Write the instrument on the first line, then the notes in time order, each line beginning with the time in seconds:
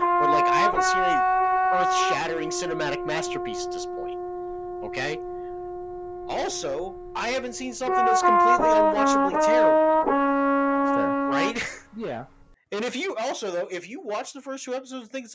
trombone
0.00 F4
0.75 F#4
2.19 F4
7.86 F#4
8.22 F4
8.60 D#4
8.95 C#4
9.33 D#4
10.08 C#4